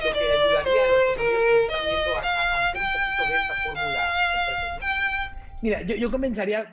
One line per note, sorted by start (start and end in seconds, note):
0.00 0.13 D#5
0.14 0.64 D5
0.64 1.16 C5
1.17 1.68 A#4
1.68 2.20 D#5
2.22 2.74 F5
2.74 3.74 G5
3.74 4.79 F5
4.81 5.33 G5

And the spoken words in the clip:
lo que ayudaría a nuestros amigos que nos están viendo a meter un poquito de esta fórmula a sus empresas, ¿no? Mira, yo, comenzaría